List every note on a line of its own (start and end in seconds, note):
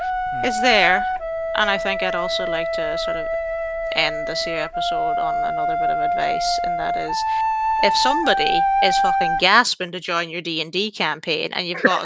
0.00 1.18 F#5
1.19 4.72 E5
4.72 7.07 F5
7.07 8.23 A5
8.23 9.41 G5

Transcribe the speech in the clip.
hmm. It's there, and I think I'd also like to sort of end this here episode on another bit of advice, and that is if somebody is fucking gasping to join your D and D campaign and you've got